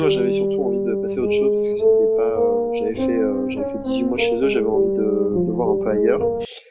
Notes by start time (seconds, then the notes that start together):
0.00 G3
1.21 G#3
1.78 A3
2.34 A#3
2.97 C4
3.57 C#4
3.84 C4
4.17 A#3
4.41 G#3
4.71 G3
5.34 F3
5.63 G3
5.89 G#3
6.19 A#3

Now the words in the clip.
Moi, j'avais surtout envie de passer à autre chose parce que c'était pas. euh, j'avais fait, euh, j'avais fait 18 mois chez eux. J'avais envie de, de voir un peu ailleurs.